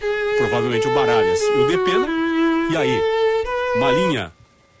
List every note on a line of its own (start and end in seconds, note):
0.01 0.70 G#4
0.71 1.39 A4
1.39 1.72 G#4
1.72 2.07 F#4
2.07 2.76 E4
2.76 3.45 A4
3.45 4.12 B4